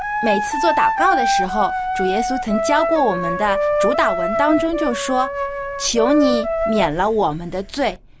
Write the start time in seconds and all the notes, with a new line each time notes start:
0.00 G#5
0.50 A5
0.96 G5
1.47 F#5
2.46 E5
2.95 C#5
3.46 D5
3.93 E5
4.72 D5
4.90 C#5
5.94 D5
6.43 E5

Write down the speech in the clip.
每次做祷告的时候，主耶稣曾教过我们的主导文当中就说：“求你免了我们的罪，